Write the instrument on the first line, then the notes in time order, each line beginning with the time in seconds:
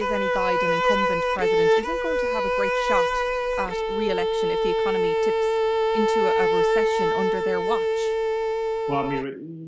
violin
0.00 B4
1.40 A4
1.83 B4
3.70 A4